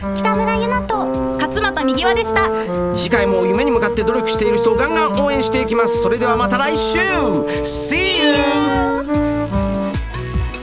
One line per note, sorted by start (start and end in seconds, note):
0.01 0.89 G3
0.89 1.77 C3
1.78 2.00 C4
2.01 2.22 A#3
2.22 2.65 A3
2.65 3.08 F3
3.08 3.97 A#3
3.98 4.42 A3
4.42 4.86 A#3
4.86 5.07 A3
5.07 5.27 G3
5.27 5.70 A3
5.70 6.14 A#3
6.19 6.40 A3
6.40 6.62 G3
6.63 7.06 A3
7.06 8.15 D3
8.15 8.59 D4
8.61 9.05 C#4
9.05 9.49 D4
9.49 9.93 G3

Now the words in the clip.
北村ゆなと。勝俣右輪でした。次回も夢に向かって努力している人をガンガン応援していきます。それではまた来週。See you!